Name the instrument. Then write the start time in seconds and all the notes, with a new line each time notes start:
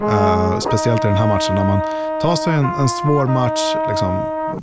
trombone
0.00 G#3
0.67 D#4
2.61 F4
3.26 D#4